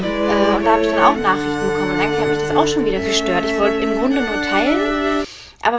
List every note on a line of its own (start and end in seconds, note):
0.00 0.60 G#3
0.00 1.19 E4
0.00 0.58 B4
0.00 0.60 D5
0.60 1.18 A3
0.60 4.69 A4
0.60 1.15 C#5
1.15 2.94 D3
1.15 2.94 D4
1.15 2.89 F#5
2.94 4.10 A3
2.94 4.10 C#4
2.94 4.10 E5
4.10 5.25 D4
4.10 4.65 F#5
4.65 5.25 G4
4.65 5.24 E5